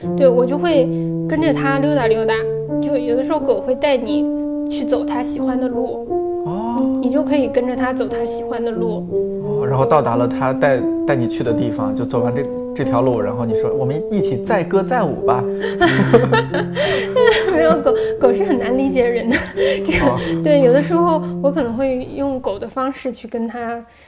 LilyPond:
\new Staff \with { instrumentName = "tuba" } { \time 4/4 \tempo 4 = 89 f4 e4 d4 a4 | d'4 cis'4 d'2 | c'8 ais8 f'4 c'4 cis'8 c'8 | ais4 f8 g8 gis8 ais8 c'4 |
e'4 d'8 c'8 b4 c'8 b8 | a4 g8 f4 g4 c8~ | c8 f8 g8 a8 ais8 a8 g4 | fis4 g8 f8 e4 f4 | }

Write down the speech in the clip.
对我就会跟着它溜达溜达。就有的时候狗会带你去走它喜欢的路，哦你就可以跟着它走它喜欢的路。哦，然后到达了他带带你去的地方，就走完这这条路，然后你说我们一起载歌载舞吧。没有狗，狗是很难理解人的。这个、哦 对，有的时候我可能会用狗的方式去跟它